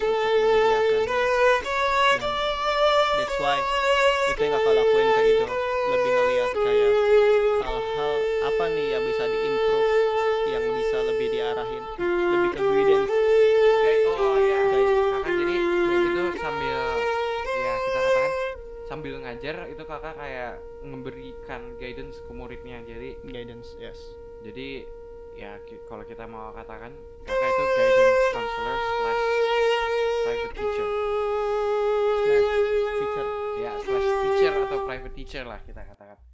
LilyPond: \new Staff \with { instrumentName = "violin" } { \time 4/4 \tempo 4 = 55 a'4 b'8 cis''8 d''4 cis''4 | a'4 b'4 gis'4 a'4~ | a'2. f'8 g'8 | a'4 g'4 f'4 ais'4 |
c''4 ais'2.~ | ais'1~ | ais'4 c''4 ais'2 | gis'2. g'4 | }